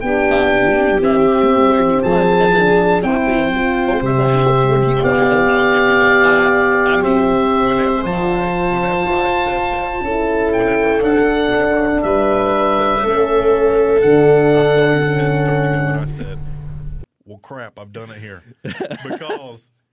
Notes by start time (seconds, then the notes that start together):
0.00 B3 D4 G4 G5
1.00 C4 E5
2.02 F3 G#4 A5
2.55 D4
3.02 C4 E4 C5 G5
3.54 F4
4.01 C3 G4 E5
5.03 B3 D5 F5
7.02 C4 C5 E5
8.03 F3 F4 A5
9.05 F4
10.01 C#4 E4 A4
10.53 G5
11.01 D4 F#5
12.02 G3 B4 E5
13.02 A3 C#4 A4
14.01 D3 D4 F#5
15.04 C#4